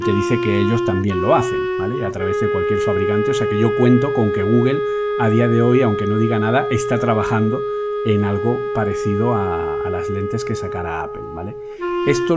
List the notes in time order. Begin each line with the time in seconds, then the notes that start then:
0.00 F4
1.06 F#4
2.14 G#4
11.79 F4